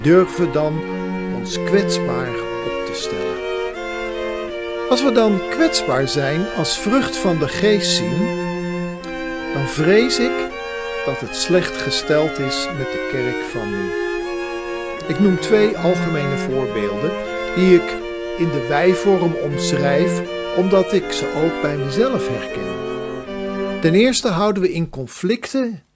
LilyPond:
<<
  \new Staff \with { instrumentName = "violin" } { \time 4/4 \tempo 4 = 80 ais'2 c''4 cis''4 | dis''4 f''8 dis''8 d''4 f''4 | g''2 a''2 | g''4 f''4 g''4 gis''8 g''8 |
f''4 fis''4 gis''2 | fis''4 f''4 dis''4 f''4 | d''2 c''4 d''8 dis''8 | f''4 dis''2 d''4 | }
  \new Staff \with { instrumentName = "violin" } { \time 4/4 f'4 ais'4 a'4 ais'4 | a'8 ais'8 c''4 ais'4 c''4 | d''4 c''2.~ | c''8 ais'8 gis'4 cis''4 dis''4~ |
dis''8 cis''8 c''8 ais'8 gis'4 cis''4~ | cis''8 c''8 cis''4 c''2 | ais'2 a'4 ais'4 | gis'8 g'4. fis'4 g'4 | }
  \new Staff \with { instrumentName = "viola" } { \time 4/4 cis'2 f'2 | fis'4 f'2.~ | f'4 e'4 f'2 | e'4 f'4 ais'4 gis'4~ |
gis'4 fis'4 f'2 | fis'4 gis'2 f'4~ | f'1 | d'4 g4 a4 b4 | }
  \new Staff \with { instrumentName = "cello" } { \time 4/4 ais4 fis4 f4 ais,8 cis'8 | c'8 ais8 a4 ais4 a4 | ais4 c'4 f2 | c'4 cis'8 c'8 ais4 c'4 |
cis'4 dis'4 f'4 ais4 | dis4 f8 fis8 gis4 a4 | ais2 f4 ais4 | b4 c'4 c4 g4 | }
>>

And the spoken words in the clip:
durven dan ons kwetsbaar op te stellen. Als we dan kwetsbaar zijn als vrucht van de geest zien, dan vrees ik dat het slecht gesteld is met de kerk van nu. Ik noem twee algemene voorbeelden die ik in de wijvorm omschrijf, omdat ik ze ook bij mezelf herken. Ten eerste houden we in conflicten